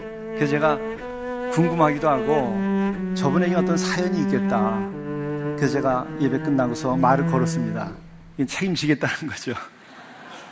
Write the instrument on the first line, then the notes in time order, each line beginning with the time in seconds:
cello
0.00 A3
0.99 B3
1.96 A3
2.44 G3
2.96 F#3
3.95 G3
4.91 D3
5.93 D#3
6.89 E3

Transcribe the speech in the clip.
그래서 제가 궁금하기도 하고 저분에게 어떤 사연이 있겠다. 그래서 제가 예배 끝나고서 말을 걸었습니다. 책임지겠다는 거죠.